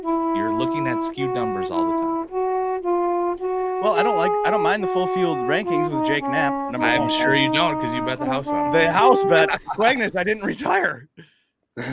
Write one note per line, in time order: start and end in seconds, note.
0.00 1.12 E4
1.14 1.69 F#4
1.69 2.25 E4
2.28 2.80 F#4
2.80 3.36 F4
3.36 3.90 F#4
3.90 4.75 G#4
4.76 5.60 F#4
5.61 5.89 F4
5.89 6.16 D#4
6.16 6.72 C#4
6.73 8.14 D#4
8.17 8.25 D4
8.25 8.39 C4
8.43 8.96 D4
8.96 9.52 G4